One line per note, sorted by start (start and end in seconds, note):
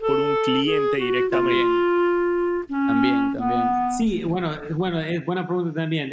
0.00 0.64 A4
0.64 0.97 G#4
0.97 1.29 F#4
1.29 2.64 F4
2.68 3.36 C#4
3.36 4.03 B3